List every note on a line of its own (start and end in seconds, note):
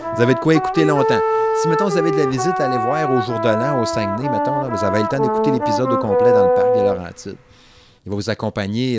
0.00 0.46 E4
0.54 0.74 F#4
0.74 0.95 G4
0.95 1.87 A4
1.87 2.33 G4
2.37 3.27 F#4
3.27 4.20 E4
4.20 4.66 D4
4.67 5.13 E4
5.14 5.58 A3
5.58 5.82 D4
5.82 6.05 C4
6.05 6.97 B3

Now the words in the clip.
Vous avez de quoi écouter longtemps. Si, mettons, vous avez de la visite, allez voir au jour de l'an, au Saguenay, mettons, là, vous avez le temps d'écouter l'épisode au complet dans le parc de Laurentides. Il va vous accompagner.